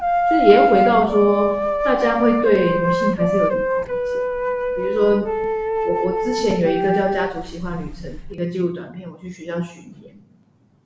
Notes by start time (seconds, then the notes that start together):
0.00 F5
1.08 D5
2.44 C5
3.17 D5
3.49 C5
3.87 B4
5.24 A4
6.62 G4